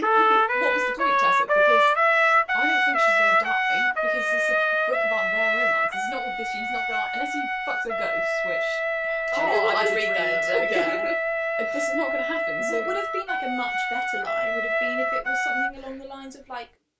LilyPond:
\new Staff \with { instrumentName = "trumpet" } { \time 4/4 \tempo 4 = 122 a'4 b'4 cis''4 d''4 | e''4 fis''4 e''4 fis''4 | dis''2 e''2 | fis''1 |
e''1~ | e''1~ | e''2. fis''4~ | fis''4 e''2 fis''4 | }